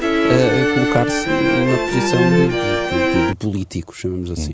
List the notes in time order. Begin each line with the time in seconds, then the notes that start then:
0.00 C#4 E4 A4 E5
0.38 D4 F#5
1.07 G5
1.24 C4 E4 C5
1.44 A#3
1.65 A3 F4 A5
1.88 G3 A#4
2.09 F3 C5
2.29 A4
2.49 A#3 D5 G5
2.88 C4 E4 C5
3.13 A#4